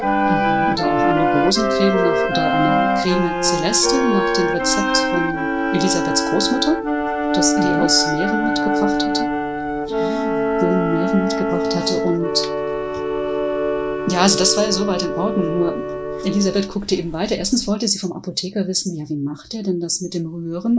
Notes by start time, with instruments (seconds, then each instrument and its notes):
0.00 bassoon G3, clarinet D4, oboe B4, flute G5
0.40 clarinet E4
0.76 bassoon D4, clarinet F4, oboe A4, flute F5
1.15 oboe B4
1.53 bassoon C4, clarinet G4, oboe C5, flute E5
1.91 bassoon A#3
2.28 bassoon G#3, clarinet C4, flute F5
2.65 bassoon G3
3.03 bassoon F3, clarinet F4, flute G#5
3.81 bassoon A#3, oboe C#5, flute G5
4.56 bassoon C4, clarinet D#4, oboe C5
5.31 bassoon C#4, clarinet E4, oboe A4
6.82 clarinet D4, bassoon D4, flute F#5
8.37 bassoon D3
9.87 bassoon A3, clarinet C#4, flute E5
12.15 bassoon D3, clarinet F#4, flute D5